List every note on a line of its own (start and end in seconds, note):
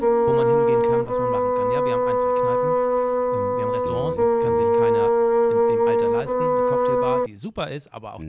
0.00 1.03 A#3
1.06 4.16 B3
4.16 6.23 A#3
6.25 7.26 B3